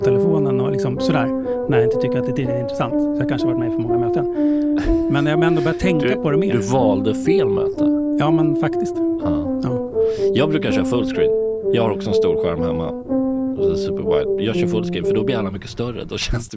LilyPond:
\new Staff \with { instrumentName = "tuba" } { \time 4/4 \tempo 4 = 124 g2 c'4 b8 a8 | b4 cis'4 d'4 e'4 | f'4 d'4 e'4 f'4 | b4 g4 c'4 g'4 |
d'4 e'4 f'8 e'8 d'8 c'8 | b8 a8 g4 c'4 a4 | g4 a4 b4 c'4 | g4 a8 g8 f4 g4 | }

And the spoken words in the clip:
telefonen och liksom sådär, när jag inte tycker att det är tillräckligt intressant. Så jag har kanske varit med i för många möten. Men jag har ändå börjat tänka Du, på det mer. du valde fel möte. Ja, men faktiskt. Ja. Ja. Jag brukar köra fullscreen. Jag har också en stor skärm hemma. Super wide. Jag kör fullscreen för då blir alla mycket större. Då känns det